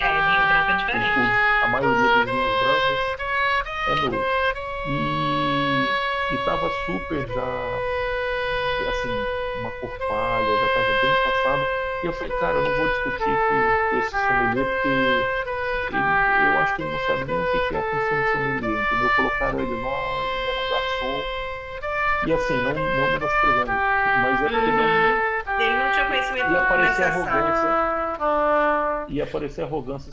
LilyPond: \new Staff \with { instrumentName = "oboe" } { \time 4/4 \tempo 4 = 66 g'4 gis'4 ais'8 c''4 cis''8 | dis''8 c''8 cis''2. | b'2. c''4~ | c''4. b'4 a'4 g'8 |
c''4 b'8 g'4 c''8 b'8 a'8~ | a'8 d''4 c''2~ c''8 | d''8 b'8 c''8 d''8 g'4 a'4 | g'4 fis'4 e'4 d'4 | }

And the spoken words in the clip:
é, vinho branco é diferente. Os, a maioria dos vinhos brancos é novo e estava super já, assim, uma cor palha, já estava bem passado. E eu falei, cara, eu não vou discutir que, com esse sommelier, porque ele, eu acho que ele não sabe nem o que, que é a função do sommelier, entendeu? Colocaram ele lá, ele era um garçom, e assim, não, não menosprezando, mas é porque uhum. não... Ele não tinha conhecimento e aparecer arrogância ia aparecer arrogância